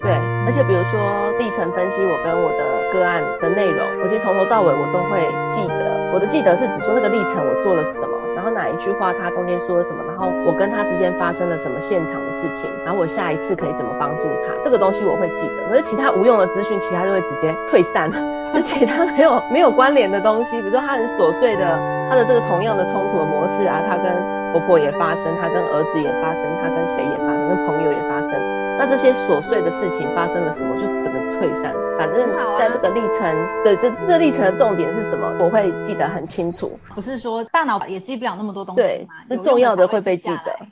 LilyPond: <<
  \new Staff \with { instrumentName = "trumpet" } { \time 4/4 \tempo 4 = 53 d''4. dis''8 f''4 d''8 dis''8 | f''4 g''4 f''8 dis''8 d''4~ | d''4 dis''4 e''2 | dis''4 e''4 cis''2 |
fis''2 a''2 | g''2 ais''4 g''4 | fis''4 g''4 fis''4 e''4 | d''4 c''4 b'2 | }
  \new Staff \with { instrumentName = "horn" } { \time 4/4 ais'2 c''4 ais'4~ | ais'2 c''4 ais'4~ | ais'4 gis'2~ gis'8 a'8 | b'2 a'2~ |
a'2~ a'8 ais'8 c''4 | b'2 d''4 b'4 | a'4 b'4 a'4 g'8 a'8 | b'4 a'4 gis'2 | }
  \new Staff \with { instrumentName = "trombone" } { \time 4/4 f'2. g'4 | f'4 dis'8 d'8 c'4 f'4~ | f'4 dis'4 cis'2 | fis'4 e'2. |
d'2~ d'8 e'8 fis'4 | d'2 g'4 d'4~ | d'2 c'8 d'8 e'4~ | e'1 | }
  \new Staff \with { instrumentName = "tuba" } { \time 4/4 ais,4 ais4 a4 g4 | d4 g4 a4 ais4~ | ais4 c'4 cis'2 | b8 a8 gis4 a2 |
d'2. d4 | g2~ g8 a8 b8 c'8 | d'4 g4 a8 b8 c'4 | gis4 a4 e2 | }
>>